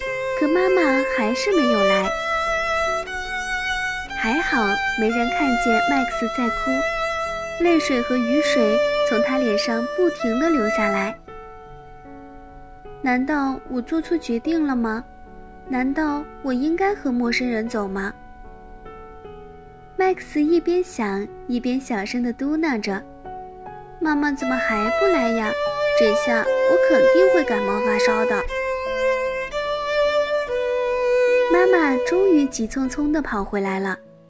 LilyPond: \new Staff \with { instrumentName = "violin" } { \time 4/4 \tempo 4 = 59 c''4. d''8 e''4 fis''4 | g''4 f''4 e''4. d''8~ | d''2 e''4 fis''4~ | fis''1~ |
fis''1~ | fis''1 | e''4 d''4 c''4 b'4 | c''4 d''4 b'2 | }